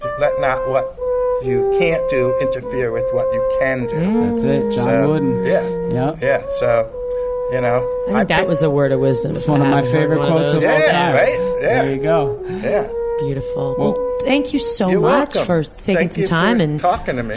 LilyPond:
\new Staff \with { instrumentName = "horn" } { \time 4/4 \tempo 4 = 126 d''8 c''4. b'4 g'4 | c''4. b'8 c''2 | ais'8 a'8 ais'2.~ | ais'4 b'8 cis''4 b'4.~ |
b'4. cis''4 ais'4 b'8~ | b'2~ b'8 ais'8 b'4~ | b'8 ais'8 gis'4 fis'8 gis'8 ais'4 | b'2~ b'8 ais'8 fis'4 | }